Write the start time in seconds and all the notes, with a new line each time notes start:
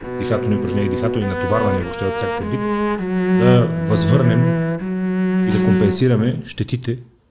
0.03 B2
1.21 B3
1.82 A#3
2.42 G#3
2.98 F#3
3.58 E3
4.80 F#3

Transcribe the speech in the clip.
дихателни упражнения дихателни натоварвания въобще от всякакъв вид, да възвърнем и да компенсираме щетите,